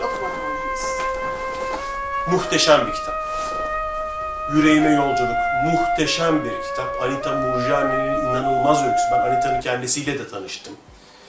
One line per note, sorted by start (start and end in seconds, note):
0.00 1.76 C5
1.76 2.36 C#5
2.41 4.78 D#5
4.78 5.98 F5
6.04 7.20 C#5
7.20 8.40 D#5
8.41 9.61 F5